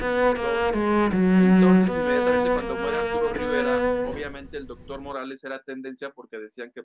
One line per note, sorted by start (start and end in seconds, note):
0.00 0.36 B3
0.36 0.73 A#3
0.73 1.11 G#3
1.12 1.86 F#3
1.86 2.60 B3
2.60 3.35 A#3
3.36 4.11 B3